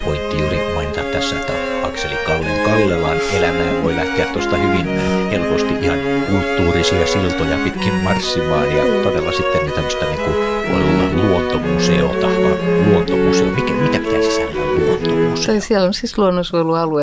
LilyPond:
<<
  \new Staff \with { instrumentName = "violin" } { \time 4/4 \tempo 4 = 124 dis''2 f''2 | g''4 gis''4 f''2 | fis''4 f''4 dis''2 | f''2. fis''4 |
ais''4 dis''2 cis''4 | dis''4 e''2 dis''4 | cis''2. a'4 | b'4 cis''4 b'8 a'8 gis'4 | }
  \new Staff \with { instrumentName = "violin" } { \time 4/4 c''2 cis''2~ | cis''4 c''4 gis'2 | ais'4 f'4 ais'4 gis'4~ | gis'4 cis''2. |
b'8 ais'8 b'2 cis''4 | b'2 ais'4 fis'4 | gis'4 fis'4 gis'4 fis'4~ | fis'8 e'4. fis'4 e'4 | }
  \new Staff \with { instrumentName = "viola" } { \time 4/4 gis'1 | ais'4 dis'4 cis'2~ | cis'2. c'4 | cis'4 gis'2 cis'4 |
fis'1~ | fis'4 gis'4 cis'4 b4~ | b4 a4 gis4 cis'4 | b4 a4 fis4 b4 | }
  \new Staff \with { instrumentName = "cello" } { \time 4/4 gis2 cis'4 c'4 | ais4 gis4 cis'4 c'4 | ais4 gis4 fis4 gis4 | cis4 cis'4 b4 ais8 gis8 |
fis4 b2 ais4 | b8 ais8 gis4 fis4 b4 | f4 fis4 f4 fis4 | gis4 a4 dis4 e4 | }
>>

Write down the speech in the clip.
pointti juuri mainita tässä, että Akseli Kallen Kallelan elämää voi lähteä tuosta hyvin helposti ihan kulttuurisia siltoja pitkin marssimaan ja Kyllä. todella sitten tämmöistä niin kuin luontomuseota, luontomuseo. Mikä, mitä pitää sisällä luontomuseo? Tai siellä on siis luonnonsuojelualue